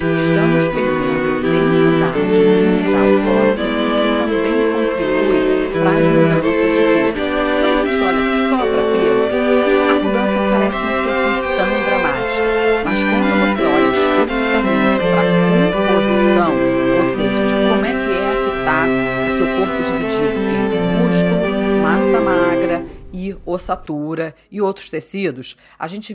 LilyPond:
<<
  \new Staff \with { instrumentName = "violin" } { \time 4/4 \tempo 4 = 84 b'2 g'4 a'4 | b'8 c''8 d''4 c''2 | b'4 c''4 d''4 e''4 | d''2. e''8 f''8 |
g''4 f''4 g''8 f''8 e''4 | f''8 e''8 d''2 c''4 | d''4 e''2.~ | e''4 d''4.~ d''16 c''4~ c''16 | }
  \new Staff \with { instrumentName = "violin" } { \time 4/4 g'4 fis'4 e'4 d'4~ | d'4 e'2 dis'4 | e'4 a'4 g'2 | fis'4 g'4 b'4 c''4~ |
c''2 b'4 g'4 | c''2 b'4 g'4~ | g'1 | a'2 g'2 | }
  \new Staff \with { instrumentName = "viola" } { \time 4/4 e'4 b2 a4 | g8 a8 b4 a4 fis4 | g4 e'4 d'4 c'4 | a4 b8 d'8 g'2~ |
g'4 a'4 d'4 e'8 d'8 | c'4 a'4 g'8 f'8 e'4 | b4 c'2.~ | c'2 b4 e'4 | }
  \new Staff \with { instrumentName = "cello" } { \time 4/4 e4 dis4 e4 fis4 | g4 gis4 a2 | e4 a4 b4 c'4~ | c'4 b4 g4 c'4 |
b4 a4 g4 c'8 b8 | a8 g8 f4 g4 c4 | g4 c'4 c4 c'8 b8 | a8 g8 f4 g4 c4 | }
>>